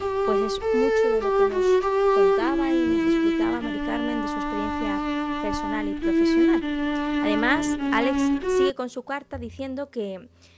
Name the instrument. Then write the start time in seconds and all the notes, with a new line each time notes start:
viola
0.00 G4
0.61 A4
1.21 G4
1.51 F#4
1.81 G4
2.40 E4
3.61 D4
6.02 E4
6.61 D4
7.78 C#4
8.42 F#4